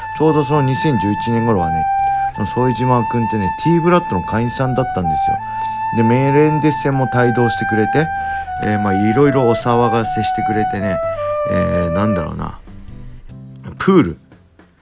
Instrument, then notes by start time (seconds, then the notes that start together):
flute
0.00 A5
1.55 G5
2.33 A5
4.61 F#5
5.02 G5
5.38 A5
6.91 G5
8.44 F#5
9.23 E5
9.62 F#5
9.81 G5
10.01 F#5
10.78 E5
11.16 D5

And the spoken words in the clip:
ちょうどその2011年頃はね その副島君ってね T ブラッドの会員さんだったんですよ。でメレンデス戦も帯同してくれて、えー、まあいろいろお騒がせしてくれてね、えー、なんだろうな。プール。